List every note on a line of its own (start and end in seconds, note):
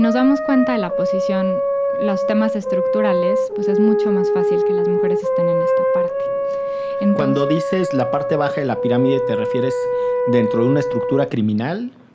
0.00 0.87 D#5
0.88 2.62 C#5
2.62 3.49 C5
3.49 5.22 G#4
5.22 6.08 C5
6.08 8.69 C#5
8.72 11.32 B4